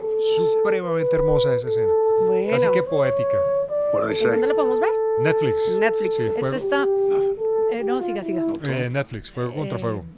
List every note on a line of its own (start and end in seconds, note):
0.00 0.82 A4
0.83 1.63 B4
1.63 2.45 A4
2.45 2.86 B4
2.86 3.68 C#5
3.68 4.08 D5
4.08 6.54 A4
6.59 7.37 G4
7.37 7.78 A4
7.79 7.99 G4
7.99 8.20 F4
8.20 8.61 E4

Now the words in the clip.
supremamente hermosa esa escena. Bueno. Casi que poética. ¿En dónde la podemos ver? Netflix. Netflix. Sí, Este está... eh, no, siga, siga. eh, Netflix, Fuego contra Eh, Fuego.